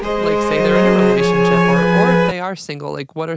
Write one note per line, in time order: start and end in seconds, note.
0.00 0.58 G#3
0.00 2.31 G#4
0.00 1.17 C5
0.00 1.19 D#5
0.58 1.16 F#3
1.17 2.31 F3
1.17 1.75 C#5
1.17 2.31 G#5
1.75 2.31 B4